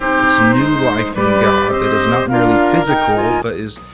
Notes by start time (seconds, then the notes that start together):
0.00 C4 D#4 G4 C5
0.55 G#3 C5
1.14 G3 G4 B4 D5
1.69 C4 C5 D#5
2.27 D4 F4 A#4 F5
2.85 D#4 G5
3.14 F4 G#5